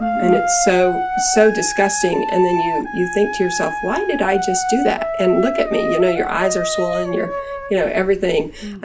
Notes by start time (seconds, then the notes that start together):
0.00 F5
0.69 F#5
1.40 G#5
2.11 A5
2.84 G#5
4.23 F#5
4.95 E5
5.65 D#5
6.00 E5
6.15 F#5
6.37 D#5
7.04 C#5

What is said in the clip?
Mm-hmm. And it's so, so disgusting. And then you, you think to yourself, why did I just do that? And look at me, you know, your eyes are swollen, your, you know, everything. Mm-hmm.